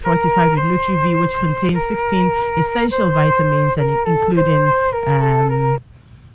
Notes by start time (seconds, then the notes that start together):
0.04 A#4
0.56 C5
1.74 A#4
2.90 C5
3.78 A#4
4.04 A4
4.36 C5
4.92 A#4
5.21 A4
5.49 A#4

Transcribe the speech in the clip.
fortified with Nutri-V, which contains 16 essential vitamins and including um,